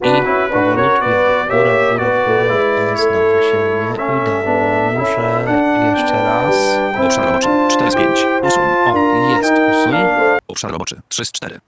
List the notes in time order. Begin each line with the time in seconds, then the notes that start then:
0.00 B3 D4 F#4 B4
0.25 C#4 E4
0.50 D4 F#4 B4
0.74 C#4 A#4 C#5
1.00 B3 B4 D5
1.46 A#3 G4 C#5 E5
1.98 B3 F#4 B4 D5
2.25 A3
2.48 G#3 E4
2.94 A3 A4 C#5
3.97 C#4 E5
4.44 B3 D4
4.96 C#4 E4
5.44 D4 F#5
5.94 B3 B4 G5
6.46 G3
6.93 C4 E4 C5
7.42 D4 F4 A5
7.92 E4 G4 G5
8.42 F4 A5
8.90 D4 A#4 A#5
9.41 D#4 G5
9.90 A#3 D4 F5
10.17 A3 C5